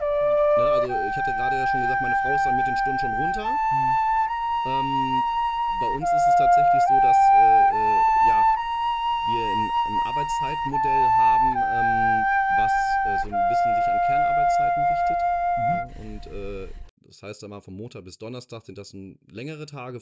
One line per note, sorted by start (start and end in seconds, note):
0.00 0.86 D5
0.88 3.42 G5
3.42 4.27 A5
4.27 5.98 A#5
6.00 6.85 F5
6.85 7.71 G5
7.71 8.56 A5
8.56 10.70 A#5
10.71 11.54 A5
11.54 13.25 G5
13.31 15.88 F5